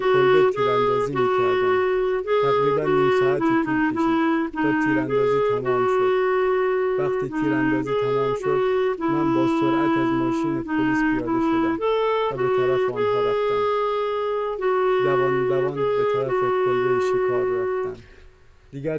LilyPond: \new Staff \with { instrumentName = "clarinet" } { \time 4/4 \tempo 4 = 107 fis'4 gis'4 fis'2 | gis'4 fis'4 e'8 dis'8 e'4 | dis'4 gis'4 fis'2~ | fis'4 dis'4 gis'4 fis'4 |
e'2. dis'4 | e'4 a'4 fis'4 gis'4~ | gis'2 fis'2 | gis'4 fis'2. | }